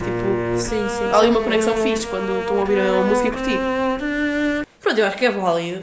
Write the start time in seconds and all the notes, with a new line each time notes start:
0.00 A#2
0.66 A#3
1.34 A3
2.00 A#3
2.66 B3
3.33 C4
3.99 D4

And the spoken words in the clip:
Tipo, Sim, sim. há ali uma conexão fixe quando estão a ouvir a mesma música e curtir. Pronto, eu acho que é válido.